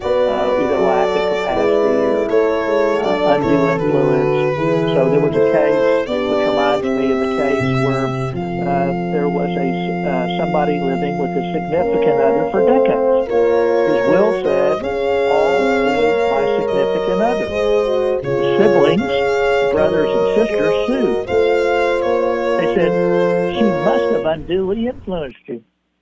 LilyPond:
<<
  \new Staff \with { instrumentName = "violin" } { \time 4/4 \tempo 4 = 79 d''2. cis''4 | d''8 cis''8 b'2 c''4 | d''4 e''2 f''4~ | f''1~ |
f''4. cis''4. dis''8 f''8~ | f''2 dis''2 | cis''4 f''4 dis''2 | f''4 cis''4 c''4 cis''4 | }
  \new Staff \with { instrumentName = "horn" } { \time 4/4 b'4 a'4 b'4 a'4~ | a'2 gis'4 a'4 | g'2. a'4~ | a'2.~ a'8 ais'8~ |
ais'8 c''4 ais'4. c''8 cis''8~ | cis''2. c''4 | gis'4 cis''2 c''8 ais'8 | c''4. ais'8 a'4 ais'4 | }
  \new Staff \with { instrumentName = "horn" } { \time 4/4 fis'2 e'2 | d'8 e'8 fis'4 e'2 | d'4 c'2.~ | c'2.~ c'8 cis'8~ |
cis'8 c'4 f'4 fis'4 gis'8~ | gis'4 ais'2 gis'8 fis'8 | f'4 gis'4 ais'4 gis'8 fis'8 | f'1 | }
  \new Staff \with { instrumentName = "tuba" } { \time 4/4 b4 fis4 gis4 a8 gis8 | fis8 e8 d4 e4 a4 | b4 c'4 c4 f4~ | f2.~ f8 ais8~ |
ais8 a4 ais4 fis4 cis'8~ | cis'8 c'8 ais8 gis8 fis4 gis4 | cis4 cis'4 fis4 gis4 | a4 ais4 f4 ais4 | }
>>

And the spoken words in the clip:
uh, either lack of capacity or uh, undue influence. So there was a case which reminds me of a case where uh, there was a uh, somebody living with a significant other for decades. His will said, "All to my significant other." The siblings, the brothers and sisters, sued. They said, "She must have unduly influenced you."